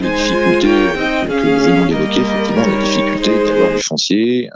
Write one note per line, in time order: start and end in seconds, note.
0.00 0.64 G#3
0.00 0.31 D#4
0.00 0.64 C5
0.00 0.63 G#5
0.31 0.94 F4
0.63 0.95 A#3
0.63 0.97 C#5
0.63 1.27 G5
0.94 1.26 C4
0.94 1.26 D#4
0.94 1.28 D#5
1.27 1.91 C#4
1.27 1.92 C#4
1.27 1.89 G#4
1.27 1.91 F5
1.89 3.17 G3
1.89 2.56 A#3
1.89 3.17 A#4
1.89 2.55 D#5
2.55 3.82 D#4
2.55 3.19 C#5
3.17 3.81 G#3
3.17 3.82 G#4
3.17 3.82 C5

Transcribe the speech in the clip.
les difficultés euh, que, que nous venons d'évoquer, effectivement, la difficulté d'avoir du foncier,